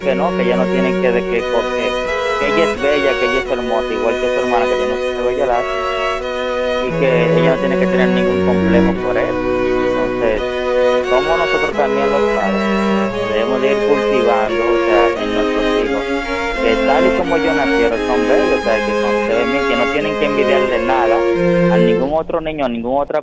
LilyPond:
<<
  \new Staff \with { instrumentName = "violin" } { \time 4/4 \tempo 4 = 87 cis''2 dis''4 e''4 | fis''4 dis''2. | e''4 dis''4 cis''2~ | cis''4 b'2 dis''4 |
fis''4 e''2 dis''4~ | dis''4 cis''4 dis''4 f''4~ | f''4 fis''4 gis''2 | f''4 dis''4 cis''4 c''4 | }
  \new Staff \with { instrumentName = "violin" } { \time 4/4 ais'2 b'2 | cis''4 b'2. | cis''4 b'2. | ais'4 fis'2 b'4 |
cis''4 b'4 cis''2 | c''4 ais'4 gis'4. ais'8 | c''4 ais'4 gis'4 c''4 | cis''4 c''4. ais'4 a'8 | }
  \new Staff \with { instrumentName = "viola" } { \time 4/4 fis'2. gis'4 | fis'1~ | fis'2 gis'4 fis'4~ | fis'8 e'8 dis'2 fis'4~ |
fis'4 gis'4 ais'4 gis'4~ | gis'4 f'4 dis'4 cis'4 | c'4 cis'4 dis'4 gis'4~ | gis'4. fis'8 f'2 | }
  \new Staff \with { instrumentName = "cello" } { \time 4/4 fis2 b4 ais8 gis8 | ais4 b2. | ais4 b4 e4 fis4 | fis,4 b,2 b4 |
ais4 gis4 g4 gis4~ | gis4 ais4 c'4 cis'4 | a4 ais4 c'4 gis4 | cis'4 gis4 ais4 f4 | }
>>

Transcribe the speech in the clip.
que no, que ella no tiene que, de que, que, que ella es bella, que ella es hermosa, igual que su hermana que tiene su cabello lacio, y que ella no tiene que tener ningún complejo por eso. Entonces, somos nosotros también los padres. Debemos de ir cultivando, o sea, en nuestros hijos, que tal y como ellos nacieron son bellos, o sea, que, son, se ven bien, que no tienen que envidiarle nada a ningún otro niño, a ninguna otra